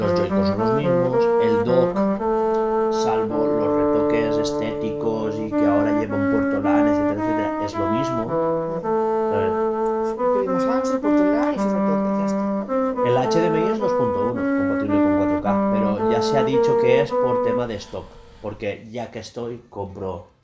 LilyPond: \new Staff \with { instrumentName = "bassoon" } { \time 4/4 \tempo 4 = 109 f8 g8 a8 f8 ais4 f8 g8 | a2 d2~ | d2 d'4 cis'4 | d'4 dis'4 e'4 e4 |
a2~ a8 b8 c'4 | d'4 g2 c'8 b8 | a4 b4 cis'4 d'4 | g4 a4 ais4 b4 | }